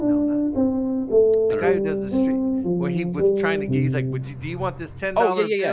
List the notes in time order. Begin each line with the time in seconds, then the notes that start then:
0.00 D4
0.55 C4
1.10 A3
1.62 G3
2.11 C4
2.64 F3
3.18 G3
3.68 C3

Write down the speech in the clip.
No, not the guy know. who does the street. Where he was trying to get, he's like, "Would you? Do you want this ten dollar yeah, yeah, yeah.